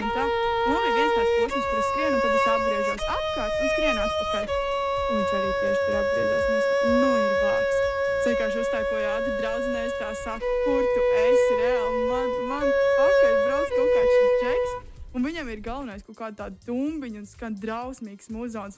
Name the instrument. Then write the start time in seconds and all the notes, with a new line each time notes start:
violin
0.00 A#4
1.49 C#5
2.98 D#5
4.47 C#5
10.40 B4
12.60 C#5
13.70 B4